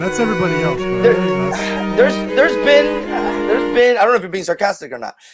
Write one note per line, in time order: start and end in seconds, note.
0.00 0.37 D#3
0.00 1.53 F#4
0.00 0.77 B4
0.00 0.76 F#5
0.37 0.75 E3
0.78 1.53 F#3
0.78 2.27 A#4
0.78 1.54 C#5
1.53 2.28 G3
1.53 3.05 D#4
1.53 2.27 D#5
2.27 3.80 G#3
2.27 3.03 G#4
2.27 3.03 B4
3.04 3.80 D4
3.04 3.80 F4
3.04 3.80 A#4